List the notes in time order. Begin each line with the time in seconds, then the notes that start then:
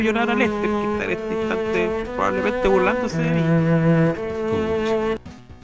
0.00 G#3
1.02 A3
2.05 B3
3.11 E3
4.15 A3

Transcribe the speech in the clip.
llorar a Lester, que está en este instante probablemente burlándose de mí. Pucha.